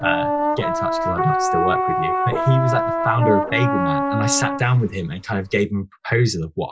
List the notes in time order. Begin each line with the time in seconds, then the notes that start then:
0.00 D4
0.60 E4
1.16 F#4
2.33 E4
3.18 D4
3.48 C#4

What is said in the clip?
Uh, get in touch because I'd love to still work with you. But he was like the founder of Bagel Man. And I sat down with him and kind of gave him a proposal of what